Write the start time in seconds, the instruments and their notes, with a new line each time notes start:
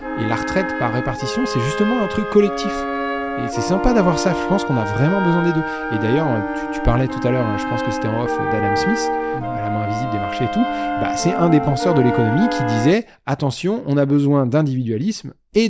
0.00 bassoon C4, clarinet D#4, oboe G#4, flute G#5
1.17 bassoon G#3, clarinet G#4, oboe C5
2.37 bassoon C#4, oboe C#5, flute F5
3.51 bassoon D4, clarinet F4, oboe A#4
4.68 bassoon D#4, clarinet D#4, flute G5
5.89 bassoon D4
7.05 bassoon C4, oboe C5, flute G#5
8.22 bassoon A#3, oboe G4, flute G5
9.38 bassoon G#3, oboe C5, flute F5
10.61 clarinet D4
11.16 bassoon A3, clarinet C4
11.76 bassoon A#3, clarinet D4, oboe A#4
12.36 bassoon B3, oboe G#4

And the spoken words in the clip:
Et la retraite par répartition, c'est justement un truc collectif. Et c'est sympa d'avoir ça. Je pense qu'on a vraiment besoin des deux. Et d'ailleurs, tu, tu parlais tout à l'heure, je pense que c'était en off d'Adam Smith, Mhm. à la main invisible des marchés et tout. Bah, c'est un des penseurs de l'économie qui disait attention, on a besoin d'individualisme et